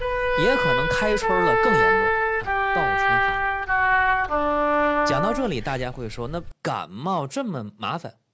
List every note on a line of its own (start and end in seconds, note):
0.00 1.21 B4
1.21 2.44 A4
2.45 3.67 G4
3.67 4.28 F#4
4.28 5.50 D4